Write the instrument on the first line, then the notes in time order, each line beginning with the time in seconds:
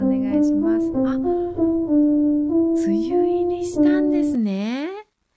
tuba
0.00 C4
0.30 D4
0.61 E4
0.93 C4
1.23 F4
1.57 E4
1.87 D4
2.49 E4
3.09 F4
3.75 D4